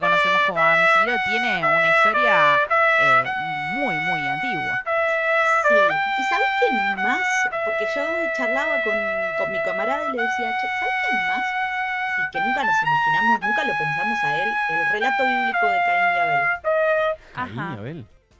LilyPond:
\new Staff \with { instrumentName = "trumpet" } { \time 4/4 \tempo 4 = 112 d''4 e''4 fis''4 e''4 | d''4 e''4 fis''2~ | fis''4 e''4. d''8 g''4~ | g''4 fis''4 e''2~ |
e''2. fis''4~ | fis''2. g''8 a''8 | ais''4 gis''2. | g''4 f''2 dis''4 | }